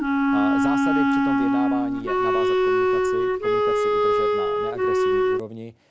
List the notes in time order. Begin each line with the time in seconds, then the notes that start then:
0.00 C#4
2.04 F#4
3.39 G#4
4.74 F#4